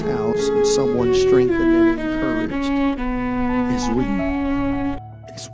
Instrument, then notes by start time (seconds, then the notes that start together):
viola
0.00 G#4
0.99 F#4
1.48 E4
1.97 D#4
2.50 C#4
2.97 B3
3.97 C#4